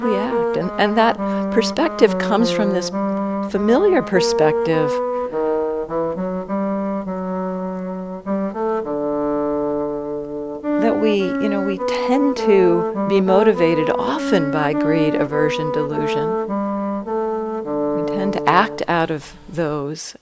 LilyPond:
\new Staff \with { instrumentName = "bassoon" } { \time 4/4 \tempo 4 = 102 b8 ais8 gis4 g4 gis8 fis8 | f4 g4 gis4 ais4 | b4 dis4 e8 fis8 g4 | fis2 g8 a8 d4~ |
d2 d'4 cis'4 | b4 a4 g8 a8 b4 | cis'4 d'4 b4 a4 | g4 a4 d2 | }